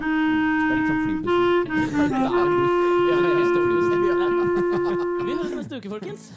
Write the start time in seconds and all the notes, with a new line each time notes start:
0.00 D#4
1.24 F4
1.66 D#4
1.90 D4
2.09 C4
2.29 F4